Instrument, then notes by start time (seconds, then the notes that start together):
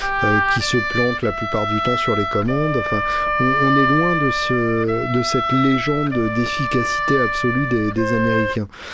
oboe
0.00 G4
0.60 D5
1.22 E5
2.47 D5
4.87 E5
6.10 D5
7.96 C5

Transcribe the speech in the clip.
euh, qui se plantent la plupart du temps sur les commandes. Enfin, on, est loin de, ce, de cette légende d'efficacité absolue des, des Américains.